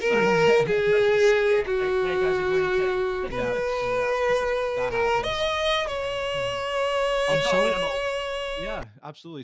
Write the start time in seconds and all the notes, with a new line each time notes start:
0.00 A#4
0.66 G#4
1.66 F#4
3.31 B4
4.90 A#4
5.23 D#5
5.87 C#5